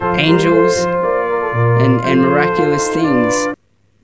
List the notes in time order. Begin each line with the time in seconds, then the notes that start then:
0.00 F3 F4 A4 C5
0.26 G3 A#4
0.50 A3 C5
0.76 F3
1.02 A#3 D5
1.29 A#4
1.41 A4
1.52 A#2 A#4
2.02 F3 A4 C5
2.56 F4
2.77 D#4
3.03 D4 B4 D5